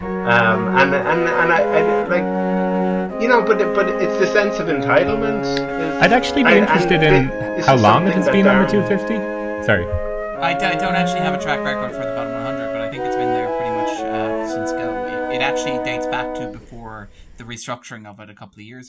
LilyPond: <<
  \new Staff \with { instrumentName = "flute" } { \time 4/4 \tempo 4 = 116 cis''2 dis''4 f''4 | fis''2 dis''2~ | dis''4 f''2.~ | f''4 g''4 gis''2~ |
gis''2. dis''4 | f''2 dis''4 e''4~ | e''4 fis''4 gis''4 fis''8 gis''16 a''16 | fis''1 | }
  \new Staff \with { instrumentName = "horn" } { \time 4/4 ais'2 b'2 | ais'2 gis'2~ | gis'1~ | gis'4 ais'4 c''2~ |
c''1 | cis''2~ cis''8 c''8 cis''4~ | cis''4 b'2 cis''4 | b'1 | }
  \new Staff \with { instrumentName = "horn" } { \time 4/4 fis'2. gis'4 | cis'2 c'2~ | c'4 cis'2.~ | cis'2 dis'2~ |
dis'2. gis'4~ | gis'1~ | gis'4 fis'4 e'8 dis'8 e'4~ | e'4 dis'2. | }
  \new Staff \with { instrumentName = "cello" } { \time 4/4 fis2 b4 gis4 | fis2 gis2~ | gis4 cis2 cis'4 | b4 ais4 gis2~ |
gis1 | cis8 dis8 f8 fis8 gis4 cis'4~ | cis'4 dis'4 e'4 a4 | b1 | }
>>